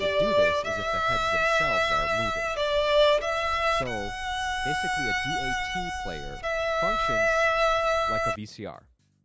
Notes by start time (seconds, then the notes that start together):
0.00 D5
0.63 E5
2.56 D5
3.21 E5
3.86 F#5
6.42 E5